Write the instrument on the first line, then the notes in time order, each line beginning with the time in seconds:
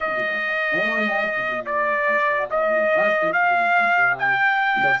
trumpet
0.00 D#5
1.65 D5
2.50 D#5
3.33 F5
4.18 G5